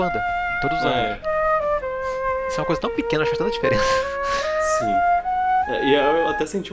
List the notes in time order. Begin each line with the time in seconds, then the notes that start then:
0.00 F5
1.22 D#5
1.60 D5
1.81 C5
2.82 A#4
3.62 C5
4.02 C#5
4.41 D#5
4.80 F5
5.22 F#5
5.63 G#5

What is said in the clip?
anda. Em todos os ah, anos. É. Isso é uma coisa tão pequena, mas faz tanta diferença. Sim. É, e eu até senti